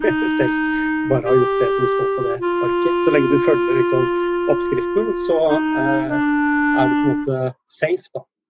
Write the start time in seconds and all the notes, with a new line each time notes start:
0.00 D#4
1.23 G4
2.38 F4
5.45 D#4
6.06 D4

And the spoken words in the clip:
selv bare har gjort det som står på det arket. Så lenge du følger liksom, oppskriften, så eh, er du på en måte safe, da.